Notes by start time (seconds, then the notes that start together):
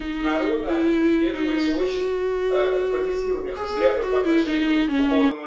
0.00 D#4
0.68 E4
1.33 D#4
1.78 F#4
3.55 G#4
4.02 F#4
4.24 E4
4.46 D#4
4.88 C#4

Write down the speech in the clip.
народа, они придерживаются очень э, позитивных взглядов по отношению к духовному